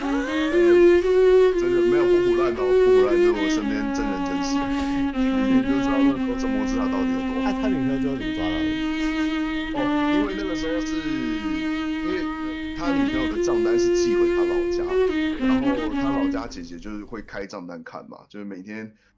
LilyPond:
\new Staff \with { instrumentName = "viola" } { \time 4/4 \tempo 4 = 117 cis'8 dis'8 f'4 fis'4 f'4~ | f'4 fis'4 f'8 dis'8 cis'4~ | cis'2 c'4 cis'4 | c'1 |
dis'2. d'4 | dis'1~ | dis'4 cis'8 dis'8 f'2~ | f'4 fis'8 dis'8 c'8 cis'16 dis'16 cis'4 | }